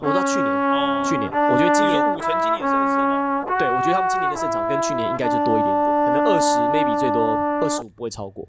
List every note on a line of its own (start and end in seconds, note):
0.03 1.32 C#4
1.32 2.19 D4
2.19 2.60 E4
2.60 3.47 C#4
3.48 4.34 F#4
4.34 5.21 E4
5.21 7.82 D4